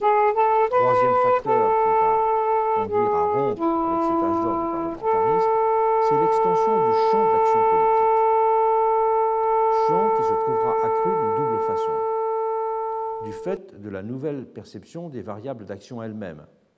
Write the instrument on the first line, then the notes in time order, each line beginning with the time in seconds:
saxophone
0.00 G#4
0.33 A4
0.69 B4
1.44 A4
2.87 G#4
3.54 E4
5.01 A4